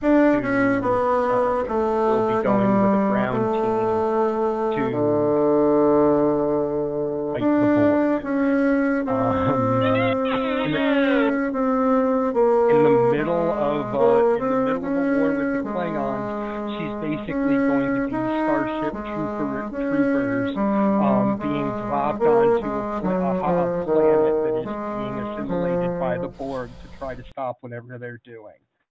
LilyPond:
\new Staff \with { instrumentName = "bassoon" } { \time 4/4 \tempo 4 = 73 d'8 cis'8 b4 a4 g4 | a2 d2~ | d4 d'4 cis'4 c'4~ | c'4 cis'4 c'4 ais4 |
gis4 ais8 c'8 cis'4 gis4~ | gis4 cis'4 dis'4 gis4 | cis'4 g4 gis4 ais8 gis8 | fis8 f8 dis4 gis4 f4 | }